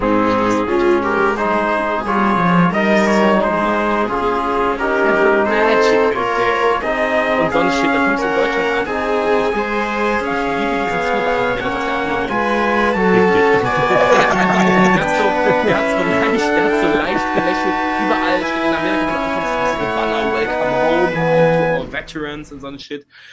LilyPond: <<
  \new Staff \with { instrumentName = "trumpet" } { \time 4/4 \tempo 4 = 88 gis'4. ais'8 c''4 cis''4 | dis''8 cis''8 c''4 gis'4 ais'4 | c''4 cis''4 dis''4 f''4 | fis''4 gis''2 f''4~ |
f''4 fis''4 gis''4 a''4 | gis''4 a''4 g''8 fis''8 e''4 | fis''8 g''8 a''2 gis''4~ | gis''4 fis''2 gis''4 | }
  \new Staff \with { instrumentName = "viola" } { \time 4/4 dis'4 f'8 g'8 gis'2 | ais'4 gis'2 g'4 | a'4 ais'4 gis'2 | ais'4 gis'4 c''4 cis''4~ |
cis''2 b'4 a'4 | d''4 cis''4 b'4. a'8~ | a'4 b'2. | cis''2 b'2 | }
  \new Staff \with { instrumentName = "trombone" } { \time 4/4 c'4 cis'4 dis'4 f'4 | dis'2 f'4 dis'4~ | dis'4 f'4 dis'4 cis'4~ | cis'4 dis'4 gis'2~ |
gis'4 cis'4 f'4 fis'4~ | fis'2 d'4 e'4 | d'8 e'8 fis'2 e'4~ | e'2 dis'4 b4 | }
  \new Staff \with { instrumentName = "cello" } { \time 4/4 gis,4 gis2 g8 f8 | g4 gis4 cis'2 | c'4 ais4 c'4 cis'4 | ais4 c'4 gis4 cis'4 |
b4 ais4 gis4 fis8 cis'8 | b4 fis4 b4 cis'4 | d'4 dis'2 e'8 dis'8 | cis'8 b8 a4 b4 e4 | }
>>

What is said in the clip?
please watch your step and thank you for being here. Thank you so much for being here. Have a magical day. Und so ein Shit. Dann kommst du in Deutschland an und ich, ich liebe diesen Zollbeamten, der da saß, der einfach nur so, Fick dich. der hat einfach, der hat so, der hat so leicht, der hat so leicht gelächelt. Überall steht in Amerika, wenn du ankommst, riesige Banner, Welcome Home, auf to our Veterans und so ein Shit.